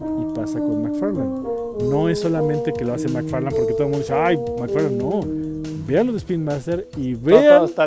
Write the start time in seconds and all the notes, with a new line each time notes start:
0.00 D#4
0.55 D4
1.15 C4
1.44 A#3
1.72 G#3
2.35 A#3
2.90 D#3
3.49 A3
4.08 A#3
4.66 G3
5.20 D#3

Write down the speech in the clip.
y pasa con McFarlane. No es solamente que lo hace McFarlane porque todo el mundo dice, ay, McFarlane, no. Vean lo de Spin Master y No, vean